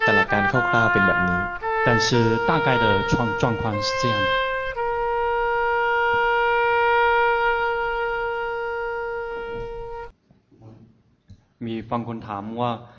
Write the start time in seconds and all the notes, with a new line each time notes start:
0.00 A4
0.28 G4
0.52 F4
1.61 A4
2.12 A#4
3.71 C5
4.75 A#4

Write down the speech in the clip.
แต่หลักการคร่าวๆเป็นแบบนี้。但是大概的状状况是这样的。มีบางคนถามว่า